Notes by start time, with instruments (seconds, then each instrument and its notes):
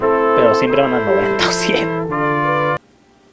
0.00 tuba A3, trombone C4, horn E4, trumpet A4
0.66 trombone E4, trumpet C5
0.72 horn A4
1.06 tuba G3
1.39 tuba F3
1.73 tuba E3
2.08 tuba D3, trombone F4, trumpet D5
2.43 horn B4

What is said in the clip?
pero siempre van a 90 o 100.